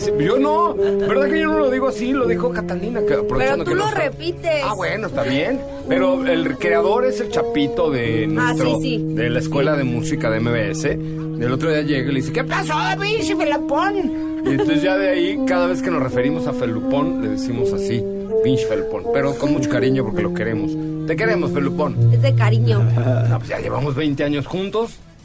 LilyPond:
\new Staff \with { instrumentName = "tuba" } { \time 4/4 \tempo 4 = 82 gis4 g4 gis4 f4 | gis4 cis2 cis'4 | c'4 gis4 ais4 dis4~ | dis1~ |
dis2 dis'2 | d'4 c'4 b4 c'4 | g4 a4 ais8 d'8 g8 f8 | dis4 f4 ais,2 | }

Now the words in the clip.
Sí, yo no, ¿verdad que yo no lo digo así? Lo dijo Catalina. Que, aprovechando tú que no lo está- repites. Ah, bueno, está bien. Pero el creador es el chapito de nuestro, Ah, sí, sí. de la escuela de música de MBS. Y el otro día llega y le dice, ¿qué pasó, pinche Felupón? Y entonces ya de ahí, cada vez que nos referimos a Felupón, le decimos así, pinche Felupón. Pero con mucho cariño porque lo queremos. Te queremos, Felupón. Es de cariño. No, pues ya llevamos 20 años juntos.